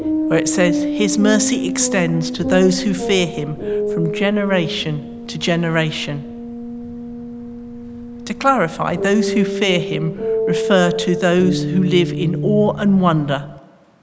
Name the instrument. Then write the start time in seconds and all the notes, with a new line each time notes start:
tuba
0.00 D#4
0.60 D4
1.19 C4
1.77 B3
2.43 C4
2.98 A#3
3.60 G#3
4.78 A#3
8.97 G3
10.18 A3
11.39 D3